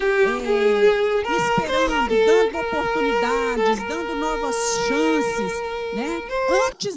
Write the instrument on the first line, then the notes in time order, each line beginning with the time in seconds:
violin
0.00 G4
0.44 G#4
1.23 A#4
1.67 C5
1.88 A#4
2.08 A4
2.53 A#4
3.55 A4
3.78 A#4
6.29 C5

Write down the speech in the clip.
é, esperando, dando oportunidades, dando novas chances, né? Antes